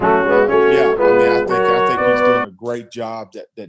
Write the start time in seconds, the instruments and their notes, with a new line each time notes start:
0.00 tuba F#3, trombone A3, horn C#4, trumpet F#4
0.24 tuba G#3, trombone B3
0.47 tuba A3, trombone C#4, horn F#4, trumpet C#5
0.96 tuba G#3, trombone B3, horn F4, trumpet B4
1.45 tuba F#3, trombone F#4, horn A#4, trumpet C#5
1.96 tuba B3, horn B4, trumpet D5